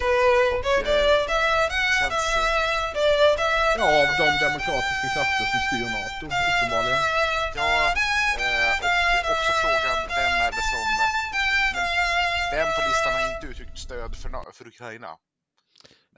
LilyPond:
\new Staff \with { instrumentName = "violin" } { \time 4/4 \tempo 4 = 143 b'4. cis''8 d''4 e''4 | fis''4 e''2 d''4 | e''4 fis''2 g''4~ | g''2. f''4 |
e''2 f''4 gis''4 | g''4 f''4 e''2 | f''4 a''2 g''4 | f''2 e''2 | }